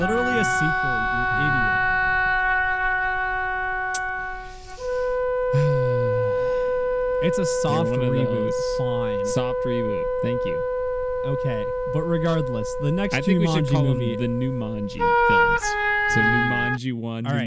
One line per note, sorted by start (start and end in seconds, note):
0.00 4.77 F#4
4.77 14.97 B4
14.98 15.58 A#4
15.61 16.77 G#4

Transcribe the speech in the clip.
literally a sequel, you idiot. it's a soft reboot. Fine. Soft reboot. Thank you. Okay. But regardless, the next I think we should Jumanji call movie. them the Numanji films. So Ooh. Numanji one, All right.